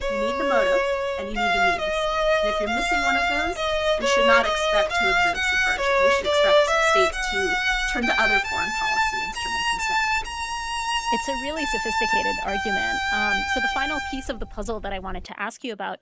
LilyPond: \new Staff \with { instrumentName = "violin" } { \time 4/4 \tempo 4 = 135 cis''2. f''4 | dis''2 f''2 | dis''4 cis''4 dis''4 f''4 | fis''4 cis''4 d''4 e''4 |
fis''2 g''4 a''4~ | a''4 ais''4 a''4 ais''4~ | ais''2 a''2 | g''1 | }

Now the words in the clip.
You need the motive and you need the means. And if you're missing one of those, we should not expect to observe subversion. We should expect states to turn to other foreign policy instruments instead. It's a really sophisticated argument. Um, so the final piece of the puzzle that I wanted to ask you about